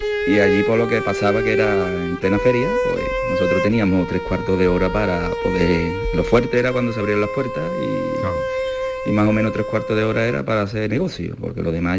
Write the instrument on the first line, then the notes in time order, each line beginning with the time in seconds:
violin
0.00 G#4
0.73 G4
2.22 B4
2.96 C5
3.71 A#4
6.67 C5